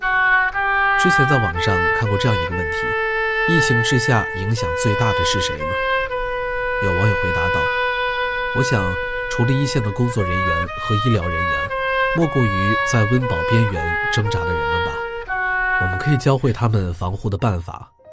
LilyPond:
\new Staff \with { instrumentName = "oboe" } { \time 4/4 \tempo 4 = 118 fis'4 g'2 a'4 | b'4 a'2.~ | a'4 b'2 c''4 | b'1~ |
b'1 | cis''4 dis''4 cis''4 c''4 | cis''2 b'4 gis'4 | ais'2 fis'2 | }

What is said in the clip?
之前在网上看过这样一个问题：疫情之下影响最大的是谁呢？有网友回答道：“我想，除了一线的工作人员和医疗人员，莫过于在温饱边缘挣扎的人们吧。我们可以教会他们防护的办法，